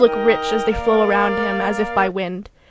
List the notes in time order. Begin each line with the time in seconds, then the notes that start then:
0.00 D#3 A#4 D#5 G5
0.70 A#3 D5 F5